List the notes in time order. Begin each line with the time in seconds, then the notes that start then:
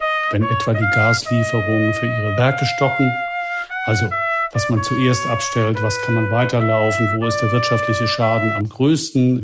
0.00 D#5
0.41 C#5
0.73 D#5
0.81 F5
1.25 D#5
2.45 F5
3.69 F#5
4.09 E5
4.54 D5
4.75 C#5
5.73 B4
6.59 E5
7.20 D5
8.20 E5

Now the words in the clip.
wenn etwa die Gaslieferungen für ihre Werke stocken. Also was man zuerst abstellt, was kann man weiterlaufen, wo ist der wirtschaftliche Schaden am größten,